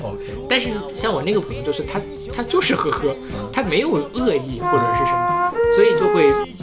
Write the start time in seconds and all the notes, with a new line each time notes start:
0.00 G4
4.59 F4
5.54 A#4
6.00 G#4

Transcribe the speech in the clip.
OK，但是像我那个朋友，就是他，他就是呵呵，他没有恶意或者是什么，所以就会